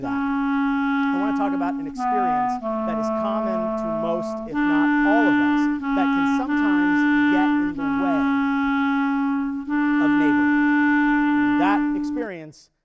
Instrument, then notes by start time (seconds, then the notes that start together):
clarinet
0.02 C#4
1.95 B3
2.60 A3
4.51 D4
5.79 C#4
6.45 D4
7.74 C#4
9.66 D4